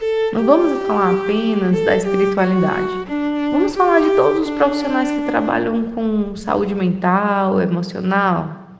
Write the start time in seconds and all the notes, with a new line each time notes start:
0.00 A4
0.38 G4
1.72 A4
2.04 G4
2.37 F#4
3.07 D4
3.74 G4
4.43 D4